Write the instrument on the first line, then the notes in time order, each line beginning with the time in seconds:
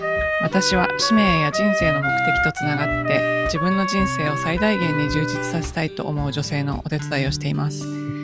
trumpet
0.00 D#5
0.51 B4
1.01 C#5
1.52 D#5
2.02 F5
2.55 F#5
2.79 E5
3.03 D#5
3.54 C#5
4.55 B4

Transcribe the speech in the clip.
私は使命や人生の目的とつながって自分の人生を最大限に充実させたいと思う女性のお手伝いをしています。